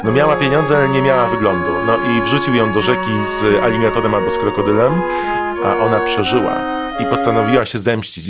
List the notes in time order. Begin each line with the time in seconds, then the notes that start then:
0.00 F3 G#4 C#5 G#5
0.71 F#3 A#5
1.05 F#4
1.42 C#3 F4 G#5
2.76 F#3 F#4 A#5
3.15 G#3
3.47 F#3
3.81 G#3
4.16 A#3
4.52 B3
4.85 F4 G#4 G#5
5.21 G#3
5.54 A#3 C#5 F#5
6.23 C4 D#4 D#5
6.90 C#4 G#4 F5
7.28 C#5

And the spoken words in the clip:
No miała pieniądze, ale nie miała wyglądu. No i wrzucił ją do rzeki z aligatorem albo z krokodylem, a ona przeżyła. I postanowiła się zemścić.